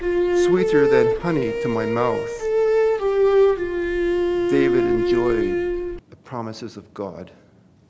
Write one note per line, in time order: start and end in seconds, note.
0.00 0.57 F4
0.57 1.17 A4
1.21 2.39 A#4
2.39 2.98 A4
2.98 3.56 G4
3.56 5.96 F4